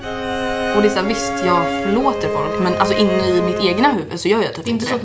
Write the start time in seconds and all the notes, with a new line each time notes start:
0.00 C4 G#4 D#5 F#5
0.98 C#4 C#5 F5
1.98 G#3 C5 D#5